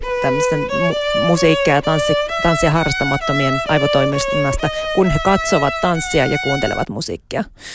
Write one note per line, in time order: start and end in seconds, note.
0.02 0.68 B4
0.68 0.91 C#5
0.91 1.35 D5
1.35 1.81 C#5
1.83 2.28 D5
2.28 2.74 E5
2.75 3.20 F#5
3.20 3.66 E5
3.66 4.11 D5
4.11 4.57 C#5
4.58 5.03 D#5
5.03 5.94 E5
5.94 6.85 F#5